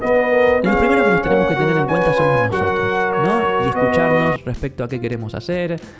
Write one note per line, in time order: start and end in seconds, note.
0.00 0.62 B3
0.00 0.91 B3
0.00 0.30 B4
0.00 0.63 D#5
0.30 0.61 A#4
0.62 1.55 C#4
0.62 1.24 G#4
0.62 1.23 F5
0.91 1.23 C#4
1.23 1.57 A#3
1.23 1.55 C#5
1.23 1.85 F#5
1.55 1.87 F#3
1.55 2.15 F#4
1.55 1.86 A#4
1.86 2.49 C#4
1.86 2.49 B4
1.86 2.50 G#5
2.15 2.47 F4
2.49 3.73 F#3
2.49 4.36 F#4
2.49 3.74 A#4
2.49 3.12 F#5
3.12 3.74 C#5
3.73 4.36 B3
3.73 4.36 B4
3.73 4.36 D#5